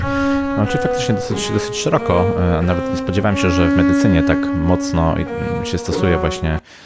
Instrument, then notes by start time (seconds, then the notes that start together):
double bass
0.01 C#4
0.64 B3
1.33 G#3
1.97 A#3
2.64 C4
3.29 C#4
5.26 A#3
5.96 F#3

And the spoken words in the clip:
Okay. No, czyli faktycznie dosyć, dosyć szeroko. E, Nawet nie spodziewałem się, że w medycynie tak mocno mm, się stosuje właśnie